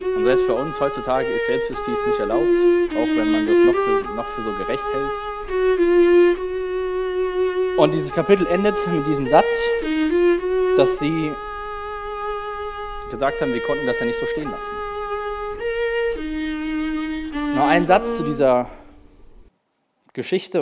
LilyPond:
\new Staff \with { instrumentName = "viola" } { \time 4/4 \tempo 4 = 104 fis'4 gis'4 ais'4 gis'4 | f'4 dis'4 f'8 g'8 gis'4~ | gis'4. fis'8 f'4 fis'4~ | fis'2 gis'2 |
ais'4 dis'8 f'8 fis'4 gis'4~ | gis'2. ais'4~ | ais'4 gis'2 ais'4 | dis'2 d'4 ais4 | }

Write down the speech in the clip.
Und selbst bei uns heutzutage ist Selbstjustiz nicht erlaubt auch wenn man das noch für, noch für so gerecht hält. Und dieses Kapitel endet mit diesem Satz, dass sie gesagt haben, wir konnten das ja nicht so stehen lassen. Noch ein Satz zu dieser Geschichte